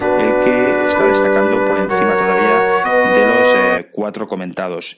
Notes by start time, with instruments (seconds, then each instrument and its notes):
0.00 tuba B3, trombone D4, horn F#4, trumpet B4
0.92 tuba G3, horn B4
1.88 tuba F#3, trombone F#4, horn A#4, trumpet C#5
2.83 tuba B3, horn B4, trumpet D#5